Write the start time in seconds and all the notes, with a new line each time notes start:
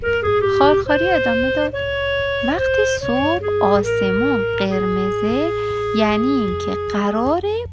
0.02 A#4
0.22 G#4
0.41 G4
0.85 C5
1.72 C#5
2.56 C5
3.00 C#5
3.40 G#4
3.83 A#4
4.68 G#4